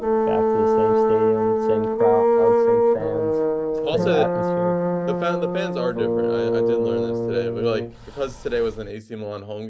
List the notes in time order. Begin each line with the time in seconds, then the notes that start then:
0.00 A3
1.97 A#3
2.99 D#3
3.96 F3
5.92 A#2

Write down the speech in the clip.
back to the same stadium same crowd same fans also same atmosphere. the fan the fans are different. I, I did learn this today but like because today was an AC Milan home